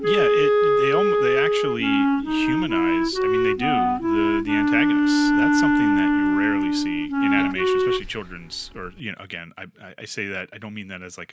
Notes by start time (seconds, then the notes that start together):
0.00 G#4
1.78 C#4
2.22 D#4
2.66 E4
3.12 F#4
3.56 B3
3.99 E4
4.44 D4
7.08 C#4
7.55 F#4